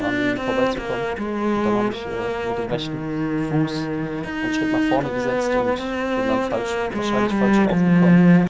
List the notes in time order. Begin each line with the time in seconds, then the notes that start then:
0.00 D4
0.36 C4
0.78 A#3
1.17 G#3
1.92 A#3
2.71 D#3
4.24 D#4
5.01 B3
5.78 C4
6.51 A#3
6.93 G#3
7.30 G3
7.70 F3